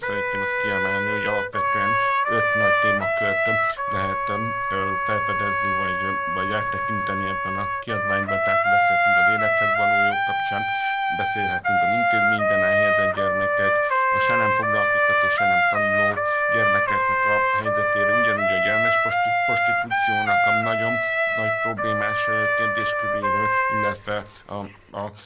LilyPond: \new Staff \with { instrumentName = "trumpet" } { \time 4/4 \tempo 4 = 80 b'2 cis''4 d''4 | e''4 cis''2.~ | cis''2~ cis''8 d''8 e''8 f''8~ | f''8 e''8 f''8 g''2 f''8~ |
f''8 dis''4 d''4 c''4 d''8~ | d''8 f''8 dis''8 d''4 c''4 d''8~ | d''8 e''4 f''4 g''8 f''8 e''8~ | e''4 d''2 c''4 | }